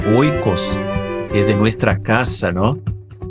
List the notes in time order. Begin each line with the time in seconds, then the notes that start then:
0.00 C4 E4 G4 E5
0.21 F4 C5
0.43 G3 G4 D5
0.65 D4
0.85 G4 B4
1.06 F4
1.28 C3 E4 G4 C5